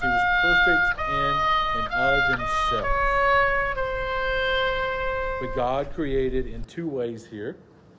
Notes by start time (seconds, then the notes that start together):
0.00 F5
0.97 D#5
1.89 F5
2.38 D#5
2.82 C#5
3.75 C5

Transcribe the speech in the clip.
He was perfect in and of Himself. But God created in two ways here.